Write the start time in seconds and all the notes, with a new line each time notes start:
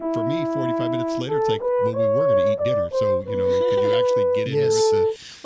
0.00 E4
1.27 A4
1.60 B4
1.93 C#5
2.58 D5
2.91 C5
3.26 B4
4.50 A4